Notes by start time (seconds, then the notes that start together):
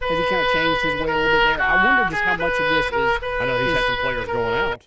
0.01 B4
1.07 A#4
1.58 F#4
2.11 G#4
2.38 B4
2.91 A#4
3.21 B4
4.27 A#4